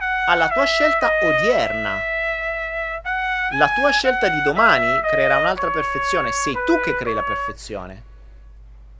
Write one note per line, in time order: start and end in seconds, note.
0.00 0.50 F#5
0.50 1.00 E5
1.00 1.51 D#5
1.51 3.02 E5
3.04 3.51 F#5
3.51 4.01 G#5
4.03 4.54 F#5
4.55 5.02 E5
5.02 5.53 D#5
5.56 6.54 C#5
6.54 7.04 B4
7.05 7.56 C#5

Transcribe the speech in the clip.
alla tua scelta odierna. La tua scelta di domani creerà un'altra perfezione. Sei tu che crei la perfezione.